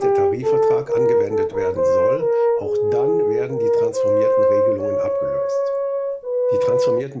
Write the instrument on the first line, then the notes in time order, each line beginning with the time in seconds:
horn
0.00 G4
0.42 A4
0.87 A#4
1.29 A4
1.53 A#4
1.75 C5
2.18 A#4
2.61 G#4
3.49 A#4
3.92 C5
4.77 C#5
6.22 B4